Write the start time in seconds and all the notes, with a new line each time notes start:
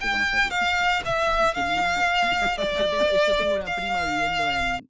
0.00 G5
0.50 F5
1.05 E5
1.54 F5
2.57 D5
3.66 F5